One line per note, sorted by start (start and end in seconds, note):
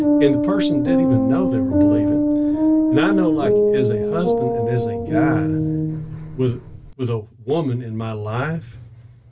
0.00 0.85 D4
0.85 1.70 C4
1.71 2.53 D4
2.53 3.38 D#4
3.41 4.23 G#3
4.23 5.07 A#3
5.07 5.92 D#3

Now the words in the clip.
And the person didn't even know they were believing. And I know, like, as a husband and as a guy, with with a woman in my life,